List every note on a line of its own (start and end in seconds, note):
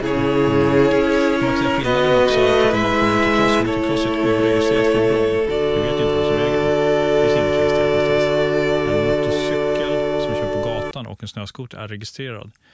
0.00 0.91 C#3
0.00 1.82 E4
0.00 1.38 G#4
0.00 1.83 C#5
0.91 1.82 C#4
1.41 1.83 A#4
1.82 2.29 B3
1.82 2.69 F#4
1.82 3.65 B4
1.82 2.73 D#5
2.30 2.74 A3
2.69 3.65 G#3
2.69 5.42 E4
2.69 3.64 E5
3.65 5.47 A3
3.65 10.91 A4
3.65 5.47 C#5
5.48 10.91 D3
5.48 10.91 F#4
5.48 10.91 D5